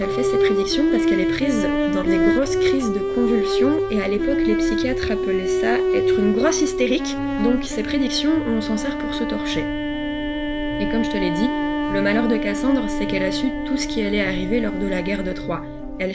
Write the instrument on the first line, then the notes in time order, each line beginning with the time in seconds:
viola
0.01 G4
0.70 E4
1.40 D4
2.05 E4
2.43 F#4
2.80 G4
4.18 E4
4.88 F#4
6.96 C#4
7.69 D4